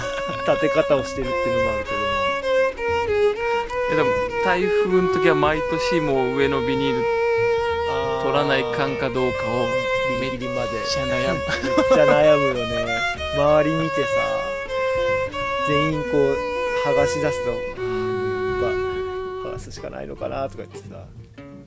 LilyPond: \new Staff \with { instrumentName = "violin" } { \time 4/4 \tempo 4 = 98 cis''2 c''4 cis''4 | c''8 ais'8 gis'8 ais'8 b'4 ais'8 gis'8 | fis'4 b'4 ais'2~ | ais'2. c''4~ |
c''4 cis''2 c''4 | cis''8 dis''8 f''8 dis''8 cis''2 | c''4 cis''4 b'2~ | b'4 fis'2. | }